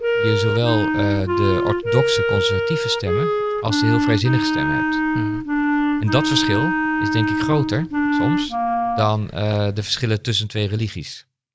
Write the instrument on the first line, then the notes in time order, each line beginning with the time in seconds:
clarinet
0.00 A#4
0.61 D#4
1.25 F4
1.83 A#4
3.03 G#4
3.66 D4
4.21 D#4
5.44 D4
6.04 D#4
7.90 D4
8.48 A#3